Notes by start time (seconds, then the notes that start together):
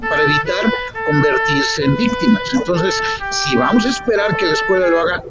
0.02 A4
0.45 B4
0.93 A4
1.80 B4
2.74 A4
3.19 G4
4.15 A4
4.81 G#4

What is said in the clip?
para evitar convertirse en víctimas. Entonces, si vamos a esperar que la escuela lo haga,